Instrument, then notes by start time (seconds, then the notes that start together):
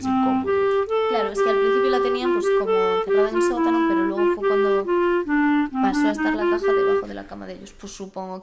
clarinet
0.00 C4
0.44 G4
0.86 A4
1.35 G4
2.20 F4
2.42 G4
2.64 A4
3.06 G4
3.31 F4
3.53 E4
4.13 F4
4.40 G4
4.84 F4
5.24 D4
5.71 C4
5.90 D4
6.14 D#4
6.37 F4
6.60 G4